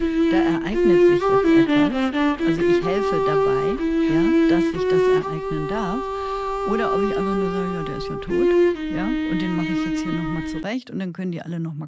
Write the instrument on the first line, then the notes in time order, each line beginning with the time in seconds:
viola
0.00 E4
0.73 F4
1.20 G4
1.44 E4
1.66 D4
1.90 C4
2.12 D4
2.39 E4
2.58 F4
2.82 G4
3.79 E4
4.74 F#4
5.21 G4
8.29 F4
8.74 D#4